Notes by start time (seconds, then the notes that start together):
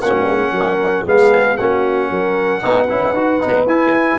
0.00 A#3 C#4 F#4 F#5
0.26 G#4
0.51 F#3 A#4
1.04 G#3 B3 G#4 F5
1.57 A#3 C#4 F#4 F#5
2.09 F#3 A#4
2.61 B3 D#4 B4
2.88 C#4 E4
3.13 D#4 F#4
3.40 B3 D#4
3.66 E4 G#5